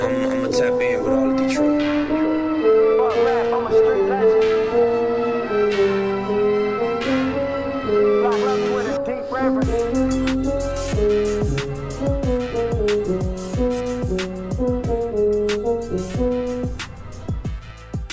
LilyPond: \new Staff \with { instrumentName = "tuba" } { \time 4/4 \tempo 4 = 115 c'4 b4 c'4 d'4 | dis'4 a4 ais4 a8 g8 | a4 ais4. gis8 g4 | gis4 ais8 c'8 cis'4 gis4~ |
gis4 cis'4 c'8 ais8 c'4 | cis'4 gis4 cis4 cis'8 b8 | ais8 gis8 fis4 b4 fis4 | b8 ais8 gis4 ais8 fis8 b4 | }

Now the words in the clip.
I'm, I'm gonna tap in with all of Detroit. Detroit. Fuck rap, I'm a street legend. Black love me with a deep reverence.